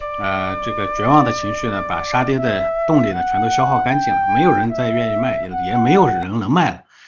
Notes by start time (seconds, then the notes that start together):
0.00 D5
2.35 E5
3.11 F#5
3.89 G5
4.69 E5
5.48 F#5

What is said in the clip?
呃，这个绝望的情绪呢，把杀跌的动力呢，全都消耗干净了，没有人再愿意卖，也也没有人能卖了。